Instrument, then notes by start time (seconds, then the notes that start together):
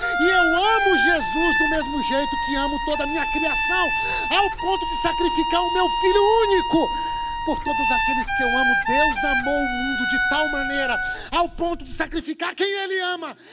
oboe
0.00 F5
0.63 G5
1.18 A5
1.79 A#5
2.93 A5
4.57 A#5
7.65 A5
8.27 G5
8.85 A5
9.15 G5
9.43 F#5